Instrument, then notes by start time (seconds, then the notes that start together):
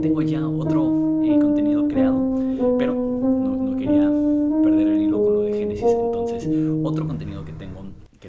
tuba
0.00 D#3
0.65 D#4
1.27 D4
1.94 C4
2.59 B3
3.21 C4
3.86 D4
4.50 D#4
5.12 G#3
5.81 A#3
6.41 D#3